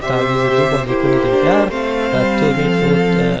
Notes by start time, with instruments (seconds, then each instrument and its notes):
0.00 cello C3, viola G4, violin C5 E5
0.85 cello A#3, viola E4, violin G4 C5
1.31 viola D4
1.68 cello A3, viola C4, violin C5 F5
2.12 cello G3
2.55 cello F3, violin A4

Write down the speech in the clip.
تعویض دو بازیکن دیگر به تیم خود